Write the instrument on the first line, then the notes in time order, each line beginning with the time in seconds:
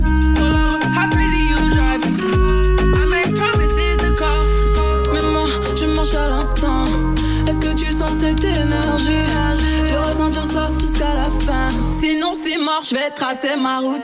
clarinet
0.00 D#4
2.17 F#4
3.27 G#4
6.56 D#4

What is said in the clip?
Pull over, how crazy you drive. I make promises to call. Mais moi, je marche à l'instant. Est-ce que tu sens cette énergie? Je veux ressentir ça jusqu'à la fin. Sinon, c'est mort, je vais tracer ma route.